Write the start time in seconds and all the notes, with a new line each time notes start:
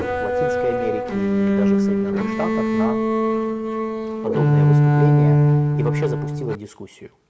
0.00 B3
1.09 G3
2.19 A3
4.35 D3